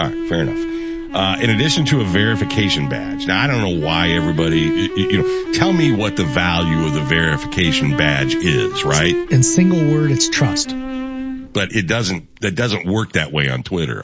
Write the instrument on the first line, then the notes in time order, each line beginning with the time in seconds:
viola
0.00 E4
1.08 C#4
3.81 D4
4.35 E4
4.89 F#4
5.45 E4
5.98 D4
7.62 C4
7.89 D4
8.19 E4
8.44 F#4
8.70 G4
9.00 F4
9.27 E4
10.35 D4
10.64 C4